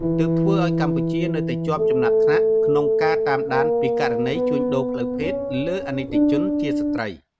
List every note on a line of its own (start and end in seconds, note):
0.00 1.73 E3
1.76 3.48 A3
3.48 4.34 A#3
4.34 5.21 B3
5.21 6.08 C#4
6.11 6.98 D4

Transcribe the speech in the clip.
ទើបធ្វើឲ្យកម្ពុជានៅតែជាប់ចំណាត់ថ្នាក់ក្នុងការតាមដានពីករណីជួញដូរផ្លូវភេទលើអនិច្ចជនជាស្ត្រី។